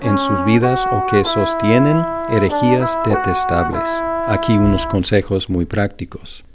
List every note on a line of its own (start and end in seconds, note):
0.00 0.62 C#4
0.62 1.24 F#4
1.24 2.49 E4
2.49 2.79 D4
2.79 3.11 E4
3.12 3.73 F#4
3.73 4.98 E4